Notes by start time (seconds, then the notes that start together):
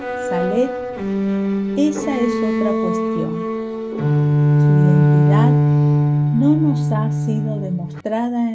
0.00 B3
0.96 G3
2.01 A3
4.00 D3